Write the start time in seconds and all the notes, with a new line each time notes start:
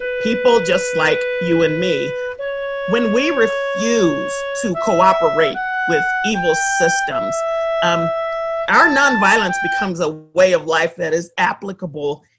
0.00 B4
2.38 C#5
4.73 E5
5.53 F#5
6.32 G5
7.10 E5
8.68 A5
9.47 G5